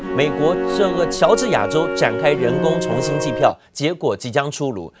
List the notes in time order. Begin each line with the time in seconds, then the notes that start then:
0.00 F#3 A#3 C#4 F#4
1.15 C#4 F#4 A#4
2.34 F3 D#4 C5
2.92 D#3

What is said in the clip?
美国这个乔治亚州展开人工重新计票，结果即将出炉。